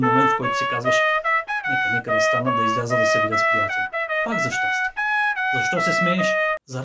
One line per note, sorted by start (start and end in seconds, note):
0.01 0.42 A4
0.42 0.83 C#5
0.83 1.23 D#5
1.23 1.44 E5
1.47 1.63 G#5
1.63 2.04 F#5
2.07 2.44 D#5
2.44 2.85 C#5
2.89 3.30 D#5
3.30 3.68 E5
3.68 3.89 F#5
3.92 4.08 E5
4.08 4.29 D#5
4.31 4.51 E5
4.51 4.92 F#5
4.95 5.35 G#5
5.35 5.76 F#5
5.76 6.17 E5
6.17 6.57 D#5